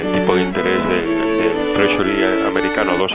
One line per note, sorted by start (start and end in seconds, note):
0.00 0.52 F#3
0.00 0.25 D4
0.00 0.51 A4
0.00 0.27 D5
0.28 0.54 C#4
0.28 0.51 F#5
0.51 1.02 G#3
0.51 1.04 B3
0.51 1.03 B4
0.51 1.02 E5
1.03 1.50 A3
1.03 1.52 E4
1.03 1.77 A4
1.03 1.54 C#5
1.50 2.01 B3
1.50 2.02 D4
1.50 2.01 D5
1.77 2.03 G#4
2.01 2.54 C#4
2.01 2.53 E4
2.01 3.01 A4
2.01 2.51 E5
2.54 2.77 D4
2.54 3.01 D4
2.54 3.01 F#5
2.77 3.01 C#4